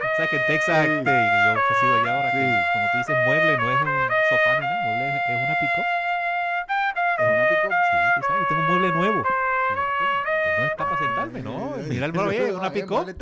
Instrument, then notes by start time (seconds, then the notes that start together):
trumpet
0.00 D#5
1.05 F5
1.55 C#5
2.04 F5
3.07 D#5
3.58 C#5
3.85 C5
4.09 D#5
4.61 F5
6.68 G5
6.95 F5
7.17 D#5
7.69 F5
8.21 C#5
9.24 C5
9.75 C#5
10.24 D#5
10.78 C#5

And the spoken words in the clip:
O sea, que en Texas, Sí. este, que yo resido allá ahora, que cuando tú dices mueble no es un sofá ni nada, mueble es, una pick-up. Es una pick-up. Sí, tú sabes, yo tengo un mueble nuevo. Y digo, ah, pues, pues ¿dónde está para sentarme? No, Eh, mira el mueble, es una pick-up.